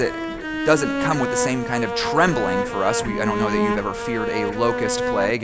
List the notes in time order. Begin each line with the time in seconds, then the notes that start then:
0.01 E4
0.41 D#4
0.75 C#4
1.14 B3
1.50 A#3
2.30 B3
2.67 A#3
3.06 G#3
3.78 A#3
4.53 B3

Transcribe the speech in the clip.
it doesn't come with the same kind of trembling for us. We, I don't know that you've ever feared a locust plague